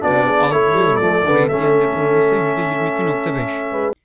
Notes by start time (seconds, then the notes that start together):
0.00 B3 D4 F#4 D5
0.25 G#4
0.50 A3 E4 A4 C#5
0.72 G3
0.96 F3 A3 D5
1.23 D3 B3
1.48 A3 C#4 E5
3.70 G#3 B4